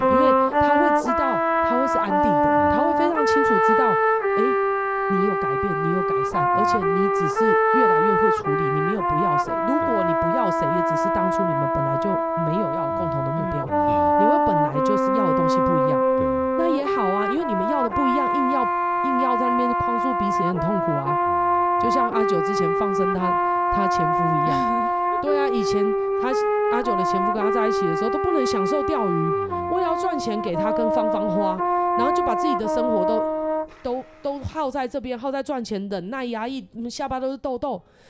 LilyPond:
\new Staff \with { instrumentName = "trombone" } { \time 4/4 \tempo 4 = 57 c'8 d'8 e'4 d'4 a'4 | g'2 f'8 g'8 a'4 | g'8 f'8 e'2.~ | e'4 d'4 c'2 |
g'8 e'8 f'2~ f'8 e'8 | f'4 g'4 f'2 | g'4 gis'8 f'8 g'2 | f'4 dis'4 f'4 dis'4 | }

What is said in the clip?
因为他会知道，他会是安定的，他会非常清楚知道，哎。你有改变，你有改善，而且你只是越来越会处理，你没有不要谁。如果你不要谁，也只是当初你们本来就没有要有共同的目标，嗯，你们本来就是要的东西不一样，对，那也好啊，因为你们要的不一样，硬要硬要在那边框住彼此也很痛苦啊，就像阿九之前放生他他前夫一样，对啊，以前他阿九的前夫跟他在一起的时候都不能享受钓鱼，为了要赚钱给他跟芳芳花，然后就把自己的生活都。都都耗在这边，耗在赚钱，忍耐压抑，下巴都是痘痘。